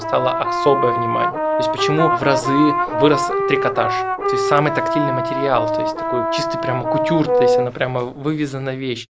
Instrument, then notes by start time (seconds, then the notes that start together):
trombone
0.00 E4
0.44 F4
1.33 D#4
1.77 G4
1.98 F4
2.20 D#4
2.43 F4
2.89 D#4
3.11 F4
3.29 G4
3.74 F#4
4.21 G4
4.64 E4
5.52 D#4
5.95 E4
6.82 D#4
7.24 B3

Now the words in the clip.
стало особое внимание. То есть почему в разы вырос трикотаж. То есть самый тактильный материал, то есть такой чистый прямо кутюр, то есть она прямо вывезена вещь.